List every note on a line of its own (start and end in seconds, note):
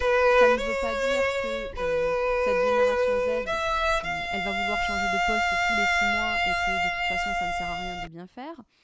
0.00 0.57 B4
0.57 1.73 C#5
1.76 3.45 B4
3.45 4.03 E5
4.03 8.07 F5